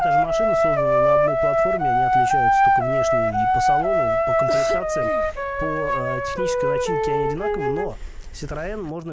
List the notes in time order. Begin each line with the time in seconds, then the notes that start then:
0.00 F5
0.27 E5
0.76 D5
1.27 E5
1.78 F#5
2.29 G5
2.80 E5
3.31 F#5
3.82 E5
4.80 D#5
5.35 C#5
6.36 B4
6.85 A4
7.39 G#4